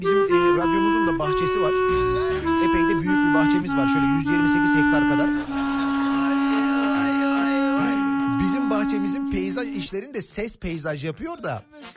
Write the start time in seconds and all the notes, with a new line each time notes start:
0.02 G4
0.29 F4
0.58 E4
1.21 F#4
2.41 E4
3.03 D4
3.64 C#4
4.23 D4
5.46 C#4